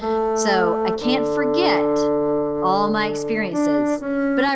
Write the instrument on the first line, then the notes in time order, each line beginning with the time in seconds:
bassoon
0.00 A3
0.99 D3
3.51 D4
4.00 C#4